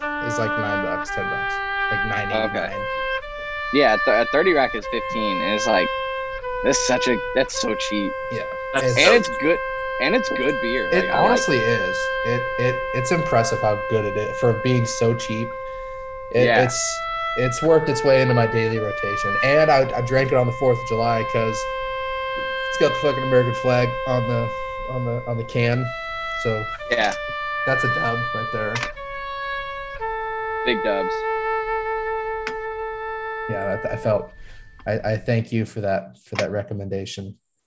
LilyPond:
\new Staff \with { instrumentName = "oboe" } { \time 4/4 \tempo 4 = 56 d'4 g'4. c''8 d''4~ | d''8 c''4. b'4 c''4~ | c''1~ | c''2.~ c''8 e''8~ |
e''8 a'4 d''4 c''4.~ | c''1 | e''4 d''2 cis''4 | a'1 | }